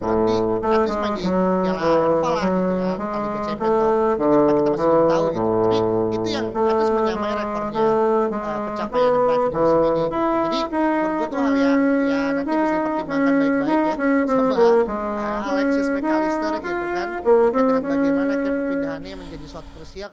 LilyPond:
\new Staff \with { instrumentName = "bassoon" } { \time 4/4 \tempo 4 = 101 a,4 a8 gis8 fis4 e4 | fis4 gis4 a4 d4 | e4 a,2 a4 | gis4 a4 gis4 b4 |
e4 e'4 dis'4 cis'4~ | cis'4 dis'4 cis'4 dis'8 cis'8 | c'8 ais8 gis4 cis'4 dis'4 | f'4 ais8 c'8 cis'2 | }